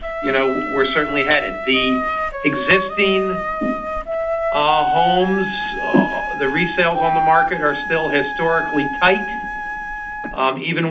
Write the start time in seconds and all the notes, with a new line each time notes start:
0.01 E5
1.72 D#5
2.32 C#5
2.88 D#5
4.05 E5
4.64 F#5
5.18 G#5
6.92 G5
7.51 G#5